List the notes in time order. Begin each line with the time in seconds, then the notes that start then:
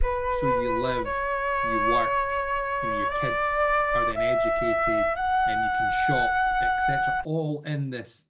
0.01 B4
1.04 C#5
3.09 D5
4.14 E5
5.15 F#5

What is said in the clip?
so you live, you work, you know, your kids are then educated and you can shop, etc., all in this